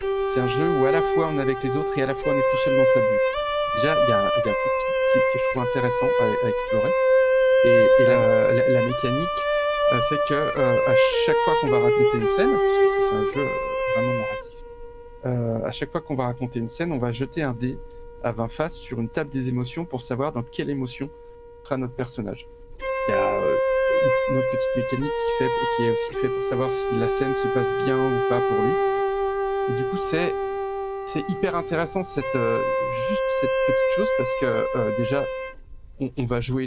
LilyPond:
\new Staff \with { instrumentName = "violin" } { \time 4/4 \tempo 4 = 54 g'2 c''4 d''4 | c''4 b'4 c''2 | d''4. c''8 ais'8 gis'8 g'4 | c''4 ais'2.~ |
ais'1~ | ais'8 c''2 ais'4 g'8~ | g'1~ | g'4 c''2. | }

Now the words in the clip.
c'est un jeu où à la fois on est avec les autres et à la fois on est tout seul dans sa bulle. Déjà, il y a, y a, un truc qui, qui, qui, je trouve intéressant à, à explorer. Et, et la, la, la, mécanique, euh, c'est que euh, à chaque fois qu'on va raconter une scène, puisque c'est un jeu euh, vraiment narratif, à chaque fois qu'on va raconter une scène, on va jeter un dé à 20 faces sur une table des émotions pour savoir dans quelle émotion sera notre personnage. Il y a une autre petite mécanique qui, fait, qui est aussi fait pour savoir si la scène se passe bien ou pas pour lui. Et du coup, c'est c'est hyper intéressant cette euh, juste cette petite chose parce que euh, déjà on, va jouer